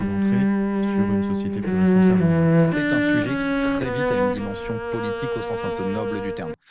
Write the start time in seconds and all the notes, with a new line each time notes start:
0.00 G3
1.66 F#3
2.20 E3
2.72 D4
3.26 C#4
3.83 B3
4.37 A#3